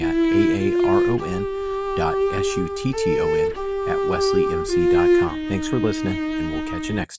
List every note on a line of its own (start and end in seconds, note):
0.00 0.59 E4
0.59 1.18 F4
1.19 2.93 G4
2.93 3.51 A4
3.55 4.68 G4
4.68 5.27 F4
5.27 7.04 D#4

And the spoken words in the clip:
at aaron dot s-u-t-t-o-n at wesleymc.com. Thanks for listening, and we'll catch you next